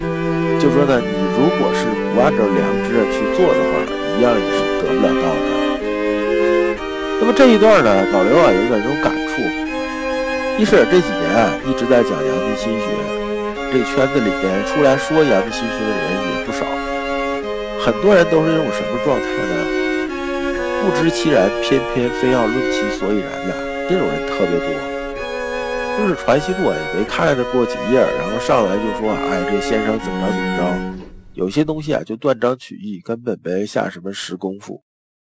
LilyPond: <<
  \new Staff \with { instrumentName = "violin" } { \time 4/4 \tempo 4 = 62 b'4 d''4 b'4 c''4 | d''4 dis''4 c''4 dis''4 | f''4 g''4 gis''4 g''4 | dis''2 f''4 g''4 |
gis''8. g''16 f''4 dis''4.~ dis''16 fis''16~ | fis''8. gis''2 fis''4 f''16~ | f''2 gis''4 fis''4 | dis''2 f''4 fis''4 | }
  \new Staff \with { instrumentName = "violin" } { \time 4/4 g'4 a'4. g'4 fis'8 | g'2 gis'4 ais'4~ | ais'2 c''4 d''4 | c''2 cis''2 |
dis''4 cis''4 c''2~ | c''8. cis''4 d''4 ais'8 c''8 cis''16~ | cis''1 | b'4. ais'8 gis'4 ais'4 | }
  \new Staff \with { instrumentName = "viola" } { \time 4/4 e'4 d'2 c'4 | d'4 c'8 d'8 dis'8 f'8 g'4 | f'4 dis'2 d'4 | g'4 gis'2 ais'4 |
gis'2.~ gis'8. fis'16~ | fis'8. f'2 fis'4 gis'16~ | gis'2. fis'4~ | fis'2 cis'2 | }
  \new Staff \with { instrumentName = "cello" } { \time 4/4 e4 fis4 g4 a4 | b4 c'4 gis4 dis'4 | d'4 dis'4 c'4 b4 | c'4 gis4 cis'4 c'8 ais8 |
c'4 cis'4 gis4.~ gis16 dis'16~ | dis'8. cis'8 b8 ais4 dis'4 cis'16~ | cis'2 b4 ais4 | b2 cis'4 fis4 | }
>>